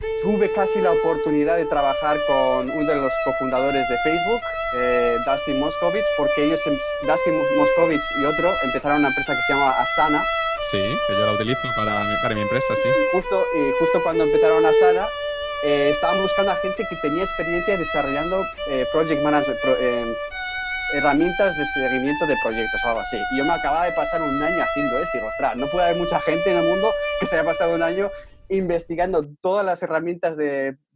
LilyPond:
\new Staff \with { instrumentName = "violin" } { \time 4/4 \tempo 4 = 68 a'2 d''4 e''4 | f''4 e''4 d''2 | c''4 e''4 g''8 f''8 e''4 | d''4 e''4 c''4 b'4 |
a'4 d''2 e''4~ | e''4 d''2 fis''4 | g''4 a''8 g''8 fis''4 e''4~ | e''4 d''2. | }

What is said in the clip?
tuve casi la oportunidad de trabajar con uno de los cofundadores de Facebook, eh, Dustin Moskovich, porque ellos, em, Dustin Moskovich y otro, empezaron una empresa que se llama Asana. Sí, que yo la utilizo para mi, para mi empresa, sí. Y justo, y justo cuando empezaron Asana, eh, estaban buscando a gente que tenía experiencia desarrollando eh, project management, em, herramientas de seguimiento de proyectos algo así. Y yo me acababa de pasar un año haciendo esto y digo, ostras, no puede haber mucha gente en el mundo que se haya pasado un año investigando todas las herramientas de,